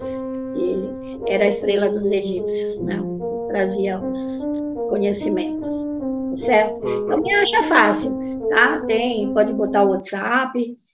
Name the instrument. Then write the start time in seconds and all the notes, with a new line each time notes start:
tuba
0.00 C4
1.21 A#3
1.60 G#3
2.00 G3
2.36 G#3
2.79 F3
3.19 A#3
4.00 C4
4.39 D4
4.75 A#3
5.20 D#4
5.61 D4
5.99 C4
6.41 A#3
6.80 G#3
7.21 A#3
7.60 D#4
8.01 C4
8.40 A3
8.80 B3
9.20 C4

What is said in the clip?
E era a estrela dos egípcios, né? que trazia os conhecimentos, tá certo? Então, me acha fácil, tá? Tem, pode botar o WhatsApp